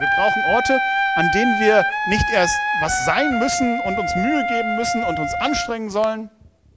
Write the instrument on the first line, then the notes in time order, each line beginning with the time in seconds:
trumpet
0.00 G5
1.90 G#5
2.87 F#5
3.32 F5